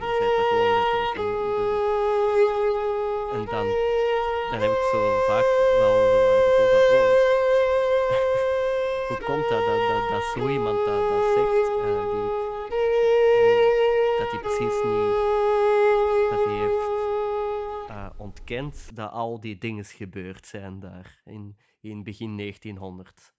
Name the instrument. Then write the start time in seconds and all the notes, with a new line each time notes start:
violin
0.00 A#4
1.16 G#4
3.45 A#4
4.58 C5
9.21 A#4
10.38 G#4
12.70 A#4
14.42 G#4